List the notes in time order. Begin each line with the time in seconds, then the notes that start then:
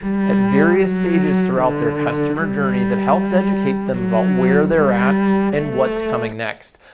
0.02 G3
0.80 F#3
1.56 D3
2.38 G3
3.93 F#3
4.77 G3
5.53 A3